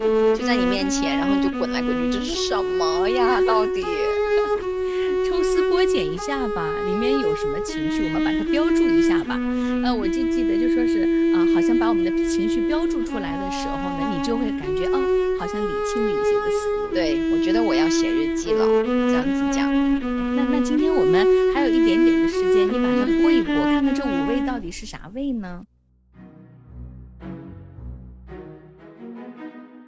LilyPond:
\new Staff \with { instrumentName = "viola" } { \time 4/4 \tempo 4 = 78 a8 b8 cis'4 b4 fis'4~ | fis'4 gis'4 fis'2 | gis'2 dis'4 e'4 | b4 e'2.~ |
e'4 cis'2 fis'4 | gis'2 e'2 | a8 b8 cis'4 b4 fis'4 | e'4 fis'8 b8 e'8 d'8 cis'4 | }